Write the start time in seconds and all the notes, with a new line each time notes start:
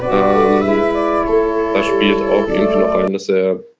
0.00 B3 F#4 B4 D5
0.33 A3
0.61 G#3 E4 E5
0.93 D5
1.24 A3 A4 C#5
1.86 G3
2.48 F#3 A3 D5